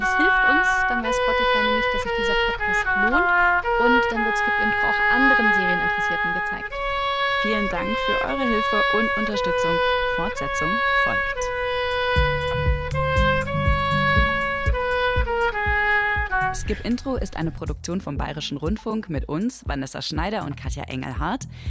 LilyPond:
\new Staff \with { instrumentName = "oboe" } { \time 4/4 \tempo 4 = 116 fis'2 b'2 | ais'4 gis'8 fis'8 f'4 ais'4 | gis'1~ | gis'4 cis''2 c''4 |
cis''2 b'2 | cis''2 b'2~ | b'4 c''4 cis''2~ | cis''8 b'4 ais'8 gis'4. fis'8 | }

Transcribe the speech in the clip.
Das hilft uns. Dann weiß Spotify nämlich, dass sich dieser Podcast lohnt. Und dann wird Skip Intro auch anderen Serieninteressierten gezeigt. Vielen Dank für eure Hilfe und Unterstützung. Fortsetzung folgt. Skip Intro ist eine Produktion vom Bayerischen Rundfunk mit uns, Vanessa Schneider und Katja Engelhardt.